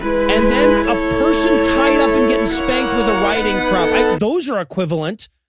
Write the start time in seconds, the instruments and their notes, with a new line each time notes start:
0.00 cello G#3, viola E4, violin B4
0.83 cello A3, violin A4 C#5
2.49 cello A#3, violin F#5
2.55 violin C#5
3.34 cello B3, viola D#4, violin B4
3.77 violin A4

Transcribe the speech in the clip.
and then a person tied up and getting spanked with a riding crop. I, those are equivalent.